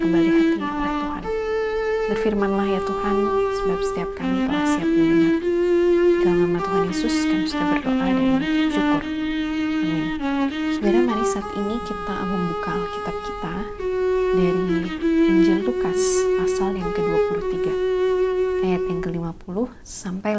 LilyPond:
\new Staff \with { instrumentName = "viola" } { \time 4/4 \tempo 4 = 100 e'4 d'4 a'2 | g'2. c'8 d'8 | e'4 f'2 g'8 dis'8~ | dis'8 d'8 c'4 dis'8 d'8 dis'4~ |
dis'4 cis'8 dis'8 f'8 g'8 gis'4~ | gis'2. fis'4~ | fis'8 e'16 dis'16 e'4 fis'2 | gis'4 fis'2. | }